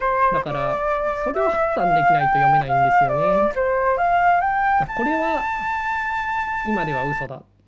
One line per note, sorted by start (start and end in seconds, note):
0.00 0.44 C5
0.47 1.34 D5
1.34 1.78 E5
1.78 2.19 F5
2.19 2.63 G5
2.68 3.08 F5
3.08 3.52 D5
3.55 3.97 C5
3.97 4.40 F5
4.40 4.84 G5
4.87 7.27 A5